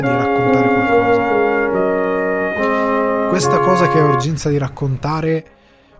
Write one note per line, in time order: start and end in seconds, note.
0.00 0.42 C#4
0.00 2.55 C#4
0.00 0.84 G#4
0.00 1.71 F5
0.46 0.88 C4
0.84 1.28 A#3
0.84 2.53 A#4
1.28 1.70 G#3
1.72 2.55 F#3
1.72 3.40 D#5
2.55 3.39 G#3
2.55 3.42 C4
2.55 4.24 G#4
3.39 4.24 C#3
3.39 4.26 F4
3.39 4.25 C#5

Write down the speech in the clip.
di raccontare qualcosa. Questa cosa che hai urgenza di raccontare